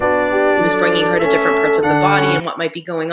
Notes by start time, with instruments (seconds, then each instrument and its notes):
0.00 tuba B3, trombone D4, horn F#4, trumpet D5
0.30 horn G4
0.56 tuba F#3, horn A4
1.18 tuba A3, trombone C#4, trumpet E5
1.82 tuba D3, trombone D4, trumpet F#5
2.13 trombone C#4